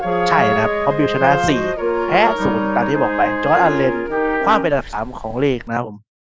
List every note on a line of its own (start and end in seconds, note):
0.00 0.33 F3
0.00 1.45 G#4
0.00 0.88 C#5
0.00 0.58 F5
0.35 0.59 F#3
0.59 1.17 G#3
0.59 1.17 D#5
0.89 1.76 C5
1.18 1.77 F3
1.18 1.49 F5
1.45 1.74 F#4
1.45 1.77 D#5
1.76 2.07 A#3
1.76 2.33 F4
1.76 2.93 A#4
1.76 2.93 C#5
2.07 2.36 G#3
2.33 2.91 G3
2.33 3.50 D#4
2.91 3.49 G#3
2.91 4.09 G#4
2.91 3.51 C5
3.51 4.07 C#3
3.51 4.09 F4
3.51 4.67 A#4
4.07 4.66 D#3
4.07 4.38 D#4
4.07 4.68 G4
4.38 4.68 C#4